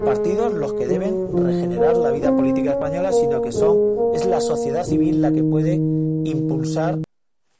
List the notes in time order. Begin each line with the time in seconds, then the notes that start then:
0.00 G#3
0.87 F#3
1.32 F3
1.76 A#3
2.22 C4
2.65 C#4
3.09 A#3
3.55 G#3
3.96 A#3
4.87 D#3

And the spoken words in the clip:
partidos los que deben regenerar la vida política española, sino que son es la sociedad civil la que puede impulsar,